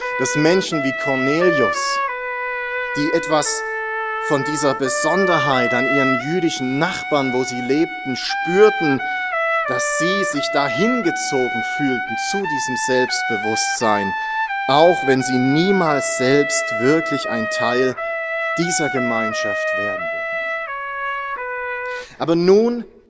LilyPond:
\new Staff \with { instrumentName = "trumpet" } { \time 4/4 \tempo 4 = 87 b'4 e''4 d''8 cis''8 b'4~ | b'4 a'2 d''4 | e''4 fis''2. | g''4 fis''8 e''8 d''4 e''4 |
fis''4. g''8 a''4 fis''8 g''8 | a''4 g''4 fis''4 e''4~ | e''4 dis''4 e''4 fis''8 e''8 | dis''4 e''4 cis''4 b'4 | }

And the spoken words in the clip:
dass Menschen wie Cornelius, die etwas von dieser Besonderheit an ihren jüdischen Nachbarn, wo sie lebten, spürten, dass sie sich dahingezogen fühlten zu diesem Selbstbewusstsein, auch wenn sie niemals selbst wirklich ein Teil dieser Gemeinschaft werden würden. Aber nun